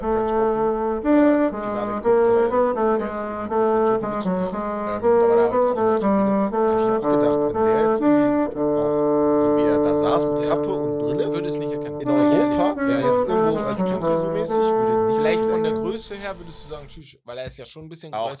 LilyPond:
\new Staff \with { instrumentName = "bassoon" } { \time 4/4 \tempo 4 = 120 a2 d'4 gis4 | ais4 b8 a8 gis4 a4 | gis8 fis8 gis4 ais4 b8 a8 | g4 a4 d4 a4 |
d'4 d2.~ | d1 | d'4. cis'8 b8 a8 gis8 fis8 | e4 a2. | }